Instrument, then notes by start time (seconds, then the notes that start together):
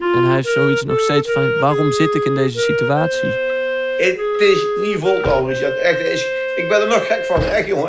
clarinet
0.00 F4
0.43 A#4
0.86 A4
1.25 A#4
1.67 G#4
2.54 A#4
2.93 C5
4.16 G#4
5.01 A#4
5.46 C5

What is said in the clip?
En hij heeft zoiets nog steeds van... waarom zit ik in deze situatie? Het is niet vol Richard. Echt, is, ik ben er nog gek van. Echt, jongen.